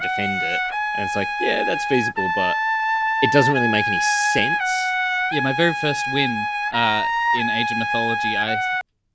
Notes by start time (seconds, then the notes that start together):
0.00 F#5
0.71 G#5
2.15 A5
3.54 G#5
4.60 F#5
5.30 G#5
6.72 A#5
7.39 G#5
8.47 F#5